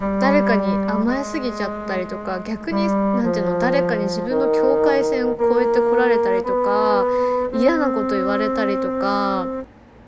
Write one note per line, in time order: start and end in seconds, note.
0.00 1.06 G3
1.06 2.66 G#3
2.70 3.22 G3
3.22 4.29 F3
4.29 5.36 D#3
5.37 6.43 A#3
6.43 7.50 B3
7.50 9.64 C4